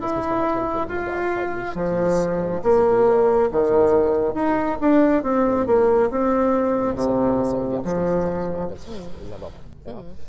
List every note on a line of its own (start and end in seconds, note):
0.00 0.87 E4
0.88 1.75 F4
1.75 2.62 F3
2.62 3.49 A#3
3.51 4.34 D#3
4.34 4.77 D#4
4.80 5.23 D4
5.23 5.66 C4
5.66 6.09 A#3
6.10 6.94 C4
6.94 7.81 C3
7.84 8.71 F3